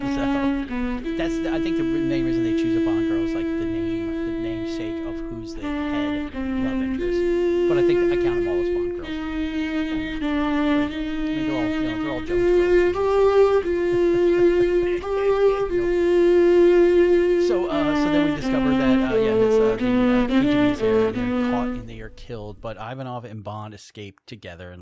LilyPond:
\new Staff \with { instrumentName = "viola" } { \time 4/4 \tempo 4 = 88 cis'4 b8 e'2~ e'8~ | e'1~ | e'16 d'4 c'4 f'4.~ f'16~ | f'4~ f'16 dis'4.~ dis'16 d'4 |
dis'2 f'4 g'4 | f'2 g'4 f'4~ | f'2 d'4 c'4 | a4 b8. c'16 d'8 a8 b4 | }